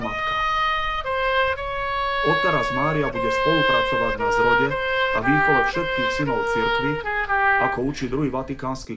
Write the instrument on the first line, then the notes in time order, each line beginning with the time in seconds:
oboe
0.00 D#5
1.04 C5
1.56 C#5
3.14 C5
4.19 A#4
4.69 C5
5.22 G4
5.73 C5
6.26 A#4
7.04 G#4
7.27 G4